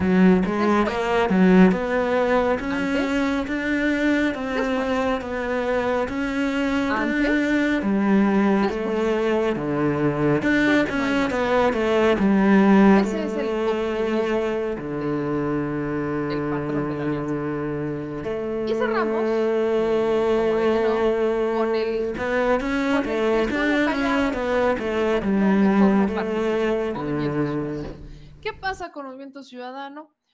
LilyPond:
\new Staff \with { instrumentName = "cello" } { \time 4/4 \tempo 4 = 69 fis8 gis8 ais8 fis8 b4 cis'4 | d'4 c'4 b4 cis'4 | d'4 g4 a4 d4 | d'8 cis'8 b8 a8 g4 a4~ |
a4 d2.~ | d4 a2.~ | a4. b8 cis'8 a8 d'8 cis'8 | b8 a8 g4 a4 d4 | }